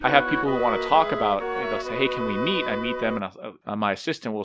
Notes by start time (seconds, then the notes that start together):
0.00 B2 D#4 F#4 B4
0.24 E4 C#5
0.44 B3 F#4 B4 D#5
0.68 A#3
0.90 G#3 G#4 E5
1.37 A#3 F#4 C#5 F#5
1.61 E5
1.82 B3 B4 D#5